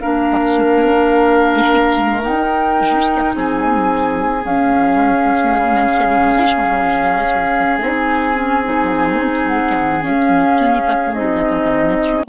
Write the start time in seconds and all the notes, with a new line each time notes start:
0.00 A#3 D4 A#4 F5
2.20 D#4 G5
3.34 C4 G#4 G#5
4.44 C#4 F5
5.56 C#3
6.68 C#4
7.79 C4 D#4 G#5
8.34 C#4
8.64 D#4
9.47 F#5
10.01 C#4 F5
11.13 C4 D#4 D#5